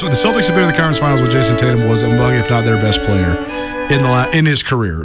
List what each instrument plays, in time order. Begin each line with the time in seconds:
0.00 cello B3, viola D4, violin B4 G5
0.88 cello C#4, viola E4, violin A4 E5
1.75 cello D4, viola D4, violin F#5
2.65 cello C#4
3.48 cello B3, violin B4 G#5